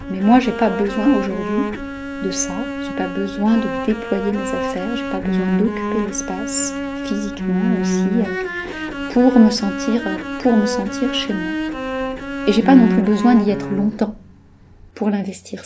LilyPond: \new Staff \with { instrumentName = "cello" } { \time 4/4 \tempo 4 = 138 cis'8 c'8 ais4 c'4 gis4 | cis'1 | c'4 ais4 c'4 cis'4 | fis4 gis4 cis'2~ |
cis'4 fis2 fis'8 f'8 | dis'8 cis'8 b4 cis'4 dis'8 cis'8 | b4 cis'4 dis'4 c'4 | cis'4 fis4 gis4 cis4 | }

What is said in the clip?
Mais moi, j'ai pas besoin aujourd'hui de ça. J'ai pas besoin de déployer mes affaires, j'ai pas besoin d'occuper l'espace physiquement aussi euh, pour me sentir euh, pour me sentir chez moi. Et j'ai pas non plus besoin d'y être longtemps pour l'investir.